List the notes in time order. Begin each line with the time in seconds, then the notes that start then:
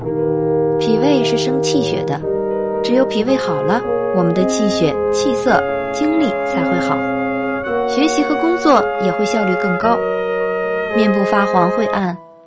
0.00 D#3 A#3 G4 D#5
2.19 G3 D#4 A#4
3.25 G#3 G#4 C5
3.81 A#3 C#5
4.33 C4 D#5
4.90 G#3 C5
5.46 C#4 C#5 F5
6.51 C4
7.64 A#3 F#4 F#5
8.72 G#3 G#4 F5
9.81 F#3 A#4 D#5
10.90 G#3 G#4 C5